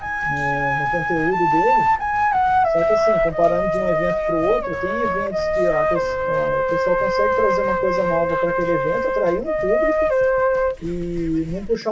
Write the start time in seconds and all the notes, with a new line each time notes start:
0.00 G#5
1.31 A5
1.99 G#5
2.32 F#5
2.64 E5
3.31 D#5
4.62 C#5
5.31 D#5
5.95 C5
9.43 D#5
10.09 C5